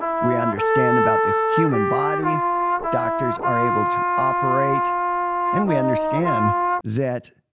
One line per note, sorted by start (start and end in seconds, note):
0.00 0.57 E4
0.57 1.70 A4
1.72 2.23 G4
2.23 2.80 F4
2.83 3.39 E4
3.42 5.66 F4
5.66 6.22 D#4
6.24 6.81 F4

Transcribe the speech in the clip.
we understand about the human body. Doctors are able to operate, and we understand that